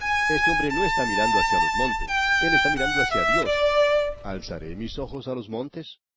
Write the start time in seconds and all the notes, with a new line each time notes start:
0.00 G#5
0.69 A5
2.07 G5
2.76 F#5
3.10 E5
3.45 D5